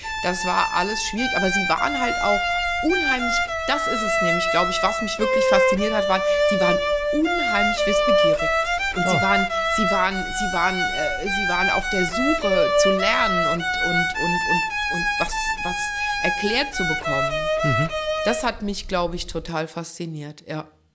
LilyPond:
\new Staff \with { instrumentName = "violin" } { \time 4/4 \tempo 4 = 104 a''2 g''4 f''4~ | f''4 g''8 f''8 e''2~ | e''4 c''4 d''2~ | d''8 f''4 d''4 e''8 f''16 g''16 f''8~ |
f''8 e''4 fis''2 g''8~ | g''8 fis''8 e''8 d''4 e''4 fis''8~ | fis''8 a''4 gis''4 a''8 gis''4~ | gis''4 fis''8 e''8 dis''8 e''8 dis''4 | }